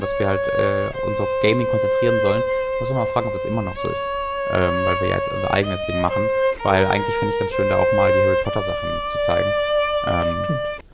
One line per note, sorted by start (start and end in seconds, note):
0.00 0.93 C#5
0.93 3.75 C5
3.75 5.62 C#5
5.62 6.08 D#5
6.08 6.55 C5
6.58 7.50 A#4
7.50 8.44 C5
8.44 10.79 D5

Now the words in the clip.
dass wir halt äh, uns auf Gaming konzentrieren sollen. Muss man mal fragen, ob das immer noch so ist, ähm, weil wir ja jetzt unser eigenes Ding machen. Weil eigentlich finde ich ganz schön, da auch mal die Harry Potter Sachen zu zeigen. Ähm, Stimmt.